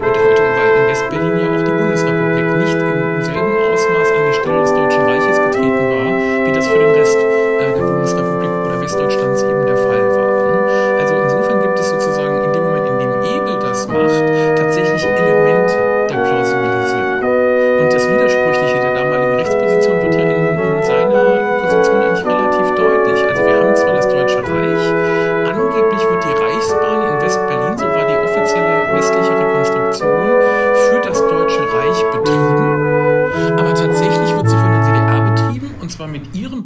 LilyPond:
<<
  \new Staff \with { instrumentName = "trumpet" } { \time 4/4 \tempo 4 = 54 c''4 b'2 c''4 | d''4 e''2 d''4~ | d''1~ | d''8 dis''2 fis''4 dis''8~ |
dis''4. e''4. fis''4 | d''2 b'4 cis''4 | d''4 e''2 d''4 | cis''4 b'2 a'4 | }
  \new Staff \with { instrumentName = "horn" } { \time 4/4 a'4 gis'2 a'4 | g'2 a'2 | g'1~ | g'4. gis'4 fis'4.~ |
fis'4. gis'4 a'8 b'4 | fis'4 e'8 fis'8 gis'4 a'4~ | a'4 gis'4 a'4 b'4~ | b'8 a'4. gis'4 e'4 | }
  \new Staff \with { instrumentName = "trombone" } { \time 4/4 e'1 | d'4 c'2. | b1~ | b8 ais4 b4 cis'4 b8~ |
b2~ b8 cis'16 b8. cis'8 | d'8 cis'8 b4 e'2 | fis'4 e'8 d'8 cis'4 b4 | cis'8 e'8 fis'8 b8 e'8 d'8 cis'4 | }
  \new Staff \with { instrumentName = "tuba" } { \time 4/4 a4 e2 a4 | b4 c'4 a4 f4 | g1~ | g8 dis4 gis4 ais4 b8~ |
b4. gis8 e8 fis8 gis8 a8 | b8 a8 gis8 fis8 e4 a4 | gis8 fis8 cis'4 fis4 gis4 | a4 d4 e4 a,4 | }
>>